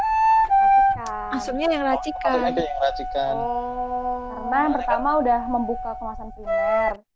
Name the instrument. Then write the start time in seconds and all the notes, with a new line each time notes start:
flute
0.00 A5
0.49 G5
0.94 F#5
6.45 E5